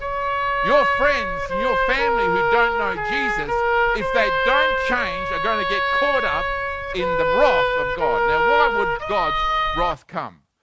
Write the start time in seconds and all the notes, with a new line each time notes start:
0.00 C#5
1.49 C5
1.98 A#4
2.95 G#4
3.47 A#4
4.00 C5
4.95 C#5
6.98 B4
7.99 A#4
9.00 D#5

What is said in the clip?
Your friends and your family who don't know Jesus, if they don't change, are going to get caught up in the wrath of God. Now, why would God's wrath come?